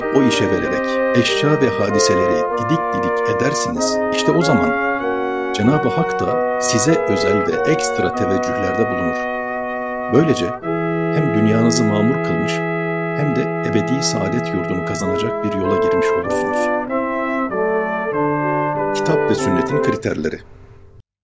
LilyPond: <<
  \new Staff \with { instrumentName = "trumpet" } { \time 4/4 \tempo 4 = 96 dis''1 | d''2 dis''4 f''4 | fis''2 dis''4 e''4 | fis''4 dis''2.~ |
dis''4 e''2.~ | e''1~ | e''4 c''4 d''4 e''4 | d''4 c''4 b'4 a'8 b'16 c''16 | }
  \new Staff \with { instrumentName = "horn" } { \time 4/4 ais'4 c''4 ais'4 c''4 | ais'2 gis'2 | fis'4 ais'4 b'2 | cis''4 b'2.~ |
b'1~ | b'1~ | b'4 a'4 g'8 f'8 e'4 | a'4. fis'8 g'2 | }
  \new Staff \with { instrumentName = "trombone" } { \time 4/4 g'2. f'4~ | f'2 dis'4 cis'4~ | cis'4 fis'2 gis'4 | fis'1~ |
fis'4 gis'2.~ | gis'1 | e'2 d'4 c'4 | a4 d'2 e'8 c'8 | }
  \new Staff \with { instrumentName = "tuba" } { \time 4/4 dis'8 d'8 c'4 g4 a4 | ais2 c'4 cis'4 | ais4 fis4 b4 ais8 gis8 | ais4 b2.~ |
b4 e2.~ | e1 | gis4 a4 b4 c'4 | fis4 d4 g8 a8 c'8 a8 | }
>>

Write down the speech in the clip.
o işe vererek eşya ve hadiseleri didik didik edersiniz, işte o zaman Cenab-ı Hak da size özel ve ekstra teveccühlerde bulunur. Böylece hem dünyanızı mamur kılmış hem de ebedi saadet yurdunu kazanacak bir yola girmiş olursunuz. Kitap ve sünnetin kriterleri.